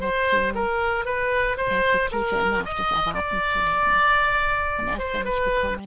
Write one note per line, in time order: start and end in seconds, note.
0.00 0.53 C5
0.54 1.05 A#4
1.05 1.57 B4
1.57 2.09 C5
2.11 2.64 A#4
2.65 3.14 D#5
3.14 4.98 D5
4.98 5.24 C5
5.24 5.77 B4